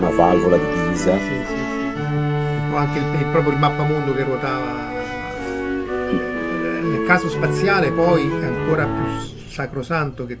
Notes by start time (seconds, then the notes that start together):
0.00 A3 E4 A4 C#5
0.25 G3
0.47 F#3 D4 D5
0.95 G3 B4 E5
1.45 A3 C#4 A4
1.93 D3 D4 F#5
4.43 D4
4.87 B3 B4
5.36 A#3 C#4 F#4
5.86 B3 D5
6.33 G#3 E4
6.81 A3 C#5
7.31 D3 F#4 B4
7.55 C#5
7.67 D5
7.79 E3 E4 C#5
8.06 D3
8.28 E3 G#3 B4
8.50 D2 D4
8.77 A2 E3 C#4 A4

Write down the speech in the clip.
una valvola di ghisa. Sì, sì, sì. sì o anche il, il, proprio il mappamondo che ruotava. Eh, nel caso spaziale poi è ancora più sacrosanto che